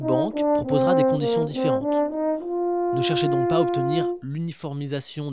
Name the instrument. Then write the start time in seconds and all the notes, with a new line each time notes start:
horn
0.00 D#4
0.33 D4
0.63 C4
1.18 A#3
1.53 C4
1.80 D4
2.09 D#4
2.40 F4